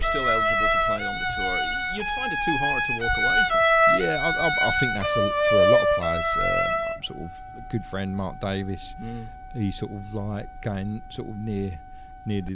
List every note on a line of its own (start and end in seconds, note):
0.02 0.99 E5
0.99 1.99 F#5
2.00 3.00 G#5
3.00 3.50 F#5
3.50 3.99 E5
3.99 4.99 F#5
5.00 6.00 D5
6.02 6.99 E5
6.99 12.49 F#5